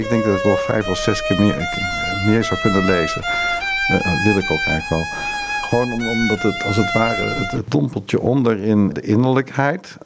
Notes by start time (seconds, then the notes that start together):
0.02 C#5
0.81 D#5
1.59 F5
2.41 E5
3.22 F5
3.60 G5
3.99 G#5
4.40 G5
4.79 G#5
6.00 F#5
6.37 F5